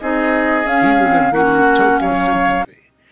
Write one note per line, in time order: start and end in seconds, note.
0.00 0.64 C4
0.00 0.64 D#4
0.00 1.33 G#4
0.00 0.67 D#5
0.64 0.97 C#4
0.64 1.31 C#4
0.64 1.32 F5
0.99 1.32 C4
1.31 1.98 A#3
1.31 2.65 C#4
1.31 1.99 F#4
1.31 1.99 F#5
1.99 2.65 F#3
1.99 2.65 C#5
1.99 2.65 F5